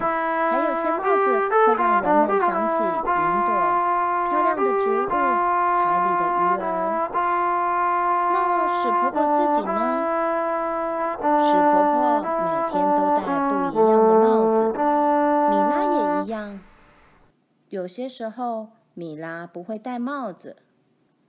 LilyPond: \new Staff \with { instrumentName = "trombone" } { \time 4/4 \tempo 4 = 118 e'2 g'4 a'8 f'8 | d'8 g'16 f'16 e'4 f'2~ | f'4 g'4 f'2~ | f'4 e'4 f'2~ |
f'2 d'4 e'4~ | e'2 d'2 | e'4 d'4 cis'4 a4~ | a4 d'2. | }